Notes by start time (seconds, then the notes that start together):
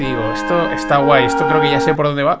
0.00 G#3 D#4 C5 G#5
0.96 A#3 C#4 A#4 G5